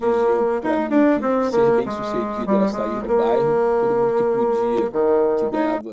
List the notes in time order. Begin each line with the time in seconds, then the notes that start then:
0.00 A#3
0.63 D#4
0.89 D4
1.21 C4
1.51 A#3
1.85 G#3
2.46 G3
2.71 G#3
3.07 A#3
4.92 D#3
5.51 D#4